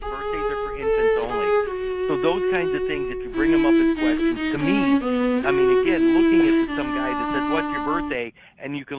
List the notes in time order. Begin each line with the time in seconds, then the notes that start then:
0.02 G#4
0.81 A4
1.29 G#4
1.66 F#4
3.34 E4
3.96 D#4
4.18 E4
4.36 D#4
4.60 C#4
5.00 B3
5.43 F#4
5.84 E4
6.67 D4